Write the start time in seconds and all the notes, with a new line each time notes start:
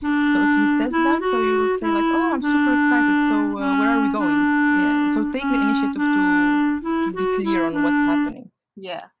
0.02 D4
0.90 E4
1.19 F#4
1.80 E4
2.40 D4
3.57 C#4
4.16 D4
5.36 C#4
5.95 D4
6.81 E4
7.13 F#4
7.42 E4
7.71 D4